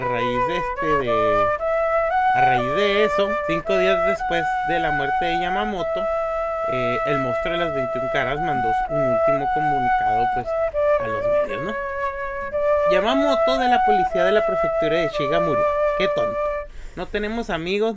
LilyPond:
\new Staff \with { instrumentName = "flute" } { \time 4/4 \tempo 4 = 115 b'4. cis''8 d''4 e''4 | fis''4 d''2 e''4 | fis''2. e''4~ | e''1 |
fis''4 e''4 fis''2 | e''8 d''8 cis''8 d''8 cis''2 | d''4 e''4 fis''4 e''4~ | e''4 d''2. | }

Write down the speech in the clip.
raíz de este de. A raíz de eso, cinco días después de la muerte de Yamamoto, eh, el monstruo de las 21 caras mandó un último comunicado, pues, a los medios, ¿no? Yamamoto de la policía de la prefectura de Shiga murió. Qué tonto. No tenemos amigos